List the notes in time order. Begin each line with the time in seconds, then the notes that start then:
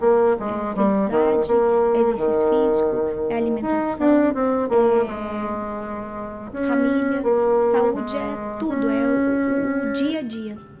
0.00 A#3
0.39 G#3
0.75 G3
1.10 D#3
1.47 A#3
2.17 D#3
3.61 D#4
3.99 D4
4.34 C4
4.69 A#3
5.07 G#3
6.52 C#4
7.23 A#3
7.94 G#3
8.68 C#4